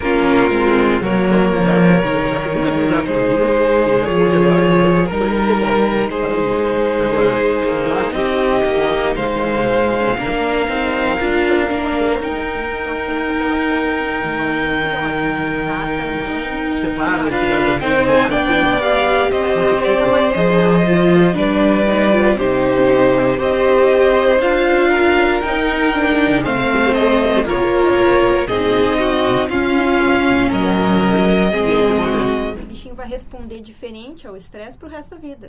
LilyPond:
<<
  \new Staff \with { instrumentName = "violin" } { \time 4/4 \tempo 4 = 59 ais'4 cis''2 c''4 | cis''4 ais'4 c''2 | dis''4 f''2. | g''1~ |
g''4 f''8 g''16 gis''16 g''8 f''8 dis''8 d''8 | dis''4 d''4 c''4 dis''4 | f''4 g''4 f''8 dis''8 cis''4 | dis''4 f''4 dis''2 | }
  \new Staff \with { instrumentName = "violin" } { \time 4/4 f'4 ais'2 gis'4~ | gis'4 ais'4 gis'2 | g'4 c''4 ais'2~ | ais'1~ |
ais'4 b'8 c''8 d''4 c''4~ | c''4 b'4 g'4 c''4~ | c''8 ais'4. c''4 ais'4 | gis'8 fis'8 f'4 ais'4 gis'8 fis'8 | }
  \new Staff \with { instrumentName = "viola" } { \time 4/4 cis'8 c'8 ais4 dis'2 | f'4 dis'2.~ | dis'2 d'8 dis'8 f'8 d'8 | dis'1~ |
dis'4 f'8 dis'8 d'8 g'4. | gis'8 f'8 d'8 dis'16 f'16 dis'4 g'4 | f'4 dis'8 d'8 c'4 f'4 | dis'4 cis'2 c'4 | }
  \new Staff \with { instrumentName = "cello" } { \time 4/4 ais8 gis8 fis8 f8 dis4 gis4 | f4 g4 gis4. ais8 | c'8 ais8 gis4 ais8 c'8 d'8 ais8 | dis'2 dis2 |
dis'4 d'8 c'8 b4 c'4 | f4 g4 c4 c'4 | d'4 dis'4 a4 ais4 | c'4 cis'4 fis4 gis4 | }
>>